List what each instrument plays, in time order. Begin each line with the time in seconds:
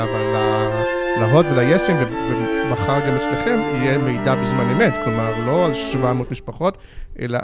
0.00 cello E4, viola G4, violin C5 A#5
0.70 cello F4, viola F4, violin A5
1.40 cello B3, violin D5 G5
2.07 cello C#4, viola E4, violin A4 A5
2.39 violin G5
2.76 viola D4, cello D4, violin F5
3.44 cello D3
4.13 cello G3, violin A#4 E5
4.84 cello A3, violin A4
5.52 viola C#4
5.90 violin G4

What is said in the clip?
אבל להוט וליסים, ומחר גם אצלכם, יהיה מידע בזמן אמת, כלומר, לא על 700 משפחות, אלא